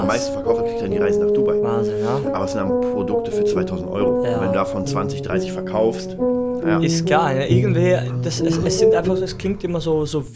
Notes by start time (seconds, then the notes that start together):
0.00 C#4
0.45 A#3
0.90 G#3
2.23 C#4
2.66 B3
3.10 A#3
3.30 G#3
3.54 F#3
3.99 B3
4.41 C#4
4.85 C#3
5.30 F#3
6.18 B3
6.62 E3
7.04 F#3
7.48 B2
8.38 E3
8.61 F#3
8.77 A3
9.04 F#3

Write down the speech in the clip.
am meisten verkauft hat, kriegt dann die Reise nach Dubai. Wahnsinn, ja. Aber es sind dann Produkte für 2000 Euro. Ja. Und wenn du davon 20, 30 verkaufst, naja. Ist klar, ja, irgendwie, das, es, es sind einfach so, es klingt immer so, so